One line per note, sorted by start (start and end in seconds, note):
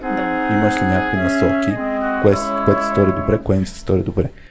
0.00 1.14 C4
0.00 1.15 D#4
0.00 2.01 G#4
0.00 1.14 F#5
1.14 1.72 C#4
1.14 1.70 E5
1.70 2.31 G#3
1.70 2.29 C4
1.70 2.27 D#5
2.01 2.29 F#4
2.28 3.47 C#3
2.28 3.43 G#3
2.28 3.45 E4
2.28 3.42 C#5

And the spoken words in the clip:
Да. Имаш ли някакви насоки, кое, кое ти стори добре, кое не ти стори добре.